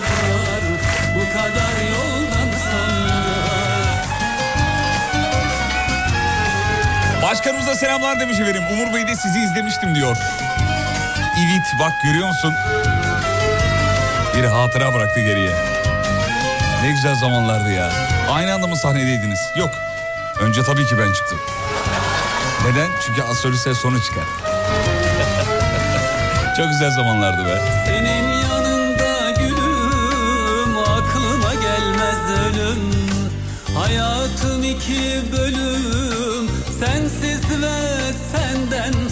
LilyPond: \new Staff \with { instrumentName = "trumpet" } { \time 4/4 \tempo 4 = 59 e''2. fis''4 | gis''4 fis''4 gis''4 e''4~ | e''4 fis''2 gis''4 | fis''4 e''4 dis''2 |
gis''4 fis''4 e''2 | d''4 cis''2. | dis''4 e''4 fis''4 e''4 | dis''4 cis''2 a'4 | }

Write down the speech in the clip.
var bu kadar yoldan sonra Başkanımıza selamlar demiş efendim. Umur Bey de sizi izlemiştim diyor. Evet bak görüyor musun? Bir hatıra bıraktı geriye. Ne güzel zamanlardı ya. Aynı anda mı sahnedeydiniz? Yok. Önce tabii ki ben çıktım. Neden? Çünkü asolise sonu çıkar. Çok güzel zamanlardı be. Senin yanında gülüm aklıma gelmez ölüm Hayatım iki bölüm sensiz ve senden